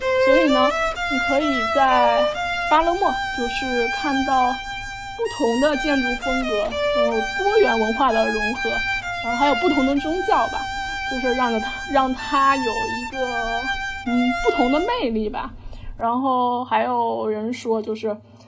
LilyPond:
\new Staff \with { instrumentName = "violin" } { \time 4/4 \tempo 4 = 128 c''4 d''8 e''8 f''4 e''4 | d''4 f''4 g''2~ | g''2.~ g''16 ais''8.~ | ais''16 g''4 f''8 dis''8 d''4 g''8.~ |
g''4~ g''16 gis''4 g''4 f''8.~ | f''4~ f''16 g''2~ g''8.~ | g''2 a''2 | g''2 f''2 | }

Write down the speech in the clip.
所以呢，你可以在巴勒莫就是看到不同的建筑风格，然后多元文化的融合，然后还有不同的宗教吧，就是让着它让它有一个。嗯，不同的魅力吧。然后还有人说，就是